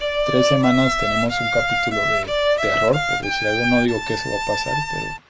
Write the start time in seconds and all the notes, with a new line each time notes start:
0.00 D5
0.63 E5
1.29 F5
1.91 E5
2.27 D5
2.57 E5
2.93 F5
3.22 G5
3.87 A5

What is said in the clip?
tres semanas tenemos un capítulo de terror, por decir algo, no digo que eso va a pasar, pero